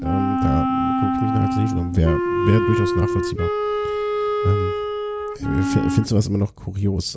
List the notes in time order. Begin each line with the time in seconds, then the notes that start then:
0.00 C4
2.02 F4
3.35 G#4
5.39 C#4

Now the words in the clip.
Ähm, da gucke ich mich nach Alternativen um. Wäre wär durchaus nachvollziehbar. Ähm, findest du was immer noch kurios?